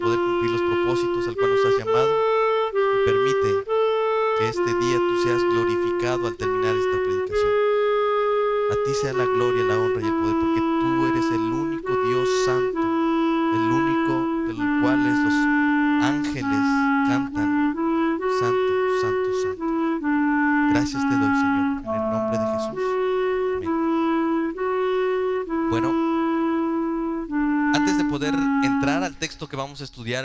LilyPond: \new Staff \with { instrumentName = "clarinet" } { \time 4/4 \tempo 4 = 66 f'4. g'8 a'4 g'4 | a'4 f'2 fis'4 | gis'2 fis'4 e'4~ | e'4 fis'4 e'2 |
d'2 cis'4 d'8 e'8 | fis'4. e'8 d'4 cis'4 | a4 fis'4 e'4 fis'4 | e'2 d'4 cis'4 | }